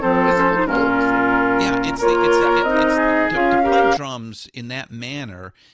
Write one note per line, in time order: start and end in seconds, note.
0.00 0.67 F3
0.00 0.33 C4
0.00 0.66 A4
0.00 0.67 C5
0.34 0.50 C#4
0.53 0.67 D#4
0.67 1.99 A#2
0.67 1.98 C#4
0.67 1.97 F4
0.67 1.98 A#4
1.97 2.62 A#3
1.97 2.67 F4
1.97 2.96 A#4
1.97 2.63 C#5
2.62 3.28 C4
2.62 3.33 D#4
2.62 3.29 D#5
2.96 3.62 G#4
3.33 3.97 C#4
3.33 3.63 F4
3.33 3.97 F5
3.63 3.96 G4
3.63 3.96 A#4